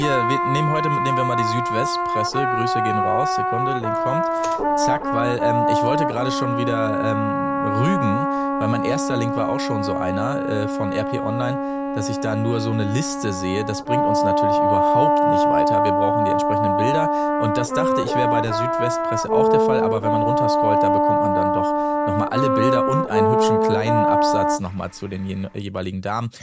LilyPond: \new Staff \with { instrumentName = "trombone" } { \time 4/4 \tempo 4 = 78 f'2. fis'4~ | fis'4 e'4 d'8 cis'8 d'4 | cis'1~ | cis'1~ |
cis'2 d'2~ | d'2. c'8 d'8 | e'4 a4 d'2~ | d'4 c'4 a4 d'4 | }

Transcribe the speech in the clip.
hier, wir nehmen heute nehmen wir mal die Südwestpresse. Grüße gehen raus. Sekunde, Link kommt. Zack, weil ähm, ich wollte gerade schon wieder ähm, rügen, weil mein erster Link war auch schon so einer äh, von RP Online, dass ich da nur so eine Liste sehe. Das bringt uns natürlich überhaupt nicht weiter. Wir brauchen die entsprechenden Bilder. Und das dachte ich wäre bei der Südwestpresse auch der Fall. Aber wenn man runterscrollt, da bekommt man dann doch nochmal alle Bilder und einen hübschen kleinen Absatz nochmal zu den je jeweiligen Damen.